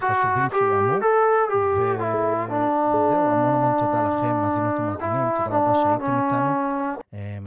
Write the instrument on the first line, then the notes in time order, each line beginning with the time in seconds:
trombone
0.01 F#4
0.51 G4
1.01 A4
1.49 G4
1.99 E4
2.49 D4
5.00 E4
5.50 D4
5.99 C#4